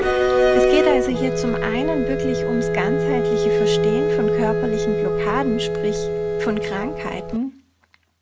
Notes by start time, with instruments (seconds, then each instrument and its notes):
0.00 double bass B3, viola F#4, clarinet B4, violin D#5
1.08 double bass E3, viola G#4, violin E5